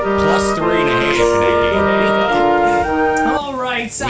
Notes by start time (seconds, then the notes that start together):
0.00 G3 G4 A#4 D#5
0.58 A3 F4 C5
1.14 A#3 A#4 D5
1.71 G3 G4 D#5
2.27 D3 F4 F5
2.83 D#3 D#4 G5